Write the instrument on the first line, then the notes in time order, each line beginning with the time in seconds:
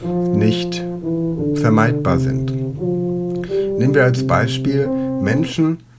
tuba
0.02 F3
1.02 E3
1.38 D3
2.05 C3
2.79 F3
3.48 G3
4.15 C3
4.83 C4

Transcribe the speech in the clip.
nicht vermeidbar sind. Nehmen wir als Beispiel Menschen,